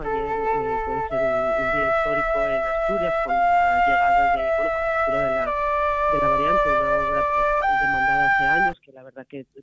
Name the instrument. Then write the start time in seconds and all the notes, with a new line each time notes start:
flute
0.03 A4
1.09 E5
3.27 F5
4.36 E5
5.45 D5
7.61 G5